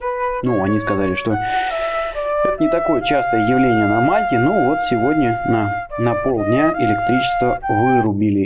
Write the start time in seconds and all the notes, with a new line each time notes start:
0.01 B4
0.45 C#5
1.29 F#5
1.70 E5
2.14 D5
2.57 E5
3.00 F5
5.89 D5
6.36 D#5
6.73 F5
7.61 G5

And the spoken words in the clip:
ну, они сказали, что Это не такое частое явление на Мальте, но вот сегодня на, на полдня электричество вырубили.